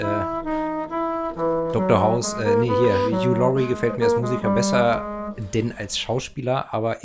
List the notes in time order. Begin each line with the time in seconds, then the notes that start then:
0.00 E4
0.44 D#4
0.89 E4
1.35 E3
1.76 F#3
2.21 G#3
2.43 A#3
2.66 B3
3.10 F#3
3.53 G#3
3.99 A#3
4.20 G#3
4.41 G3
4.89 G#3